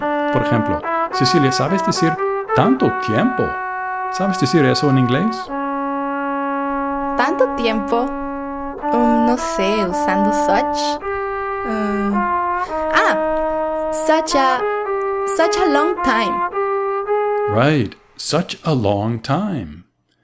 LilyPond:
\new Staff \with { instrumentName = "trombone" } { \time 4/4 \tempo 4 = 109 d'4. e'8 fis'4 e'8 fis'8 | g'8 a'16 g'16 fis'2.~ | fis'2 cis'2~ | cis'1 |
d'4 e'4 d'2 | g'2 f'4 dis'4~ | dis'2 f'8 gis'8 g'4 | gis'4 f'4 g'4 gis'4 | }